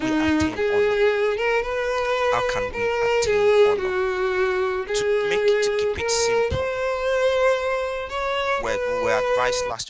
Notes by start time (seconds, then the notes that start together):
0.00 D#4
0.56 G#4
1.37 A#4
1.62 B4
2.73 A#4
3.26 G#4
3.78 F#4
4.87 G#4
5.97 A#4
6.50 C5
8.09 C#5
8.65 B4